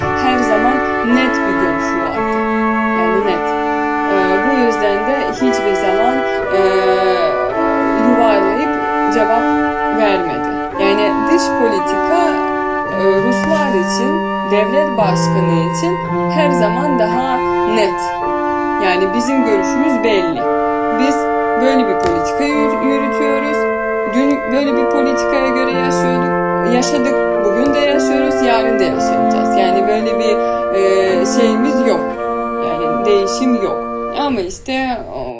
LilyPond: <<
  \new Staff \with { instrumentName = "flute" } { \time 4/4 \tempo 4 = 56 d''4 e''2 fis''4~ | fis''4 e''4 d''4 e''4 | fis''2 a''2 | ais''2. a''4~ |
a''2. f''4~ | f''4 e''2 d''4 | c''4 d''4 e''4 f''4 | d''4 c''4 d''2 | }
  \new Staff \with { instrumentName = "trumpet" } { \time 4/4 a'2 cis''4 d''4~ | d''4 b'2 a'4~ | a'2 cis''4 d''4~ | d''2 c''2~ |
c''4 d''4 e''4 d''4~ | d''4 c''2 ais'4 | a'4 ais'8 a'8 g'4 f'4~ | f'1 | }
  \new Staff \with { instrumentName = "saxophone" } { \time 4/4 fis'4 e'4 a'2~ | a'4 g'4 fis'4 e'4 | d'2 e'4 fis'4 | g'2. f'4~ |
f'2 e'4 a'4~ | a'2. f'4~ | f'2 c'2 | ais4 c'4 ais2 | }
  \new Staff \with { instrumentName = "double bass" } { \time 4/4 d'4 cis'4 a4 d'4~ | d'4 e'4 b4 cis'4 | d'2 cis'4 d'4 | g2 e4 f4 |
f'4 d'4 cis'4 d'4~ | d'4 a2 ais4 | f4 ais4 c'4 a4 | ais4 a4 ais2 | }
>>